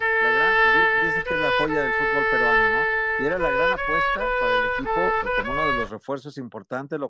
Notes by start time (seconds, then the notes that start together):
0.00 A4
1.25 B4
1.68 A4
3.38 B4
3.76 C#5
4.18 B4
4.84 A4
5.24 B4
5.43 C#5